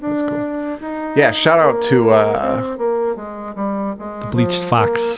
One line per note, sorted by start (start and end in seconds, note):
0.00 0.79 D4
0.80 1.59 D#4
1.59 2.38 A#3
2.40 2.77 C4
2.77 3.15 A#3
3.15 3.55 G#3
3.55 3.95 G3
3.99 4.33 G#3
4.33 4.73 F3
4.76 5.15 A#3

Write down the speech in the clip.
That's cool. Yeah, shout out to uh, The Bleached Fox.